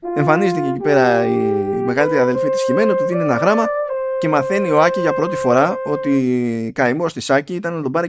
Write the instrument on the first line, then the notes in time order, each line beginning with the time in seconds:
horn
0.02 F4
0.79 G4
1.96 B4
2.34 C5
3.11 D5
3.89 C5